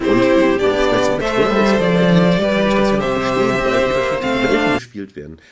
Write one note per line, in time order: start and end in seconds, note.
0.00 0.59 C4
0.00 0.59 E4
0.00 1.19 G4
0.00 0.58 C5
0.58 1.20 B3
0.58 1.19 D4
0.58 1.18 D5
1.19 1.49 A3
1.19 2.38 A4
1.19 2.39 C5
1.19 1.79 E5
1.49 1.79 G3
1.79 2.39 F3
1.79 3.00 D5
2.38 3.00 G3
2.38 4.18 G4
2.38 3.00 B4
3.00 3.59 C3
3.00 4.79 C5
3.00 4.20 E5
3.59 3.89 C4
3.92 4.21 A#3
4.20 4.79 A3
4.20 4.50 C4
4.20 4.79 F5
4.50 4.79 D4